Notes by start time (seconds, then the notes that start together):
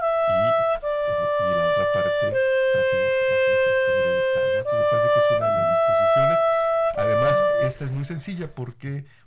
0.00 E5
0.82 D5
2.31 C5
4.64 D5
5.40 E5
6.94 D5